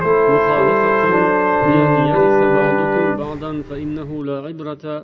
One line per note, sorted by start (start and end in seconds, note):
0.00 0.56 A3
0.00 1.08 E4
0.00 2.10 A4
0.00 2.11 C5
0.56 1.06 G3
1.06 1.58 F#3
1.06 3.21 D4
1.62 2.12 D3
2.10 3.18 G3
2.10 3.15 G4
2.10 3.19 B4